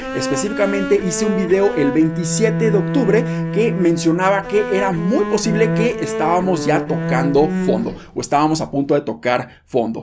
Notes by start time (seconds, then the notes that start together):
0.00 C4
0.47 C#4
0.99 A3
1.52 B3
1.98 E3
4.43 B3
4.95 G#3
5.43 E3
5.90 A3
6.42 D3
6.87 E3
7.39 F#3